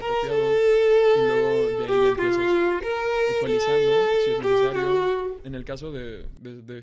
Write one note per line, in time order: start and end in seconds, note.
0.00 0.29 A#4
0.29 1.86 A4
1.86 2.18 G4
2.18 2.81 F4
2.82 3.45 A#4
3.46 4.41 A4
4.42 4.74 G4
4.74 5.37 F#4